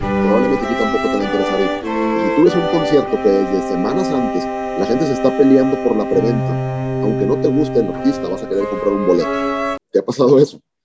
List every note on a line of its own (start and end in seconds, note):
0.00 0.59 G3
0.00 0.61 D4
0.00 1.83 G4
0.00 0.61 B4
0.59 1.20 C4
0.59 1.22 C4
0.59 1.20 E5
1.20 1.83 B3
1.20 1.82 D4
1.20 1.81 D5
1.82 2.44 A3
1.82 2.43 E4
1.82 2.45 A4
1.82 2.45 C5
2.44 3.05 B3
2.44 3.05 D4
2.44 8.57 G4
2.44 3.06 D5
3.05 8.56 C4
3.05 6.12 C4
3.05 9.18 D#5
6.12 7.96 C3
7.97 8.58 C4
8.57 9.18 G#3
8.57 9.78 G#4
8.57 9.19 C5
9.18 9.78 C#4
9.18 9.78 C#5
9.18 9.78 E5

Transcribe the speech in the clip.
probablemente a ti tampoco te va a interesar ir. Pero si tú ves un concierto que desde semanas antes la gente se está peleando por la preventa, aunque no te guste el artista, vas a querer comprar un boleto. ¿Te ha pasado eso?